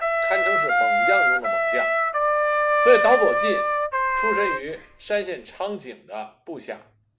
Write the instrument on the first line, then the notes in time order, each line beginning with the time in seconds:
trumpet
0.00 E5
0.68 F5
1.43 E5
2.13 D5
3.92 C5